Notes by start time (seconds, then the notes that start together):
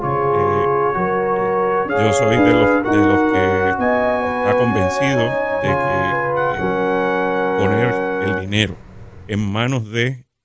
0.00 C#3 F4 G#4 C#5
0.93 F#3 F#4 A#4
1.85 C#4 G#4 C#5 F5
2.35 D4 B4
2.81 D#4 F#4 A#4 F#5
3.30 C#4
3.78 B3 D#5 G#5
4.22 B4
4.70 C#4 C#5
5.15 D#4
5.63 C#3 F4
6.09 B4
6.35 F#5
6.57 F#3 C#4 A#4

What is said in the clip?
Eh, eh, yo soy de los, de los que está convencido de que eh, poner el dinero en manos de